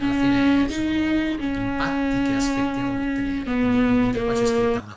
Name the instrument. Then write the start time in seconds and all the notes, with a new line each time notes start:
viola
0.00 C#4
0.69 D#4
1.39 C#4
3.46 B3
4.15 A#3